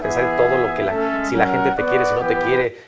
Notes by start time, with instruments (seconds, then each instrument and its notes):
0.00 bassoon E3, clarinet B3, oboe G#4, flute E5
0.86 bassoon A3, clarinet C#4, oboe A4
1.12 bassoon G#3
1.32 bassoon F#3, oboe A#4, flute F#5
1.75 clarinet B3, bassoon B3, oboe F#4, flute D5
2.19 bassoon E3, oboe G4, flute B4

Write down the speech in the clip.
pensar en todo lo que la. Si la gente te quiere, si no te quiere.